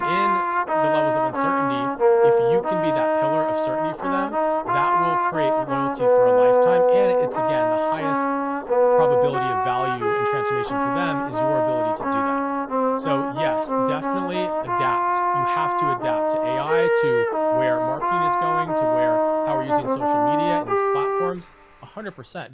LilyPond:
\new Staff \with { instrumentName = "trombone" } { \time 4/4 \tempo 4 = 90 f'4 dis'4 cis'4 ais4 | dis'2 cis'8 dis'8 f'4 | dis'8 cis'8 b2 dis'4 | cis'4 b4 fis'4 gis'4 |
cis'4 dis'4 cis'4 c'8 cis'8 | dis'8 c'8 cis'8 dis'8 f'2 | dis'4 ais'4 dis'4 f'4 | dis'4. d'16 c'16 d'4 g'4 | }